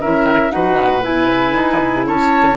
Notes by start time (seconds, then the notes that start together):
0.00 C#4 E4 A#4 E5
0.50 D#4 F#4 B4 F#5
1.02 E4 G#5
1.53 D#4
2.06 C#4 C#5 A5